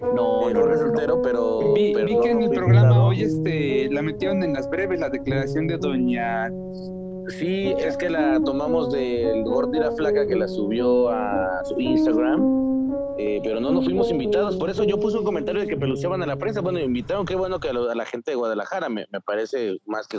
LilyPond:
\new Staff \with { instrumentName = "tuba" } { \time 4/4 \tempo 4 = 114 b4 ais4 b4 gis4 | ais4 ais,4 dis4 gis4 | cis'2 cis4 fis4~ | fis2~ fis8 cis'4 dis'8 |
cis'8 b4 cis'8 b8 ais8 gis8 fis8~ | fis8 b4 cis'4 dis'4 c'8~ | c'8 cis'4. c'8 ais8 gis8 fis8 | gis2 cis2 | }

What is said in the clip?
No, eh, no, Jorge Soltero, pero. Vi, que en el programa hoy este, la metieron en las breves, la declaración de doña. Sí, es que la tomamos del Gordo y la Flaca que la subió a su Instagram. Eh, pero no nos fuimos invitados. Por eso yo puse un comentario de que peluceaban a la prensa. Bueno, invitaron, qué bueno que a, la gente de Guadalajara me, me, parece más que